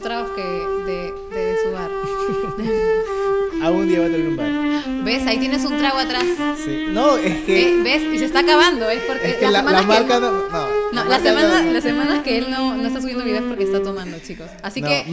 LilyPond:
\new Staff \with { instrumentName = "viola" } { \time 4/4 \tempo 4 = 137 g'2. a'4 | g'2 a'4 g'4 | e'2 d'4 c'4~ | c'4 d'8 dis'8 f'8 d'8 dis'4~ |
dis'4 f'4 dis'4 f'4 | ais'2 gis'4 g'4 | gis'4 g'8 f'8 e'4 d'4 | c'2 b4 g4 | }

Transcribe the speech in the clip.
tragos que de, de, de su bar. Algún día va a tener un bar. ¿Ves? Ahí tienes un trago atrás. Sí. No, es que... Eh, ¿Ves? Y se está acabando, ¿es? Porque es que las la, la marca... no- No, no, No, la las semanas, no- las semanas que él no, no está subiendo videos porque está tomando, chicos. Así que